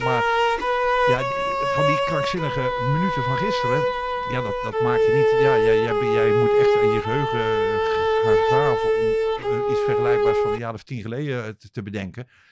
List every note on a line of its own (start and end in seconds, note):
0.00 0.58 A#4
0.60 1.18 B4
1.18 2.36 C#5
2.37 4.71 B4
4.71 5.88 A4
5.88 7.03 G#4
7.03 9.39 A4
9.42 10.58 G#4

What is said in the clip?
Maar ja, van die krankzinnige minuten van gisteren, ja, dat, dat maak je niet. Ja, jij, jij, moet echt aan je geheugen eh, gaan graven om eh, iets vergelijkbaars van een jaar of tien geleden eh, te, bedenken.